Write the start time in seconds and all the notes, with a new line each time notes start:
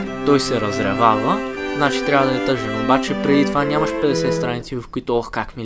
0.00 C4 G4 E5
0.06 C3
1.02 C4
1.54 B3 D4 G5
1.80 C4
2.05 D4
2.32 F5
2.53 C4 E5
3.05 G3 B3 D5
3.56 A3 E4 C5
4.06 E3 G#3 B4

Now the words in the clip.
Той се разревава, значи трябва да е тъжен. Обаче преди това нямаш 50 страници, в които, ох, как ми